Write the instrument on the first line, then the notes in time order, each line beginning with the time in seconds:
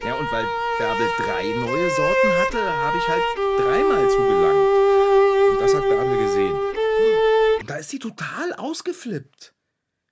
violin
0.00 A#4
1.66 C5
2.52 A#4
3.36 G4
6.75 A4